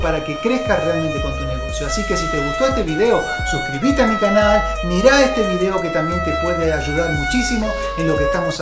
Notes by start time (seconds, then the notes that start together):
0.00 D#5
1.87 E5
2.87 F#5
3.81 E5
4.74 D#5
5.71 E5
6.66 F#5
7.63 C#5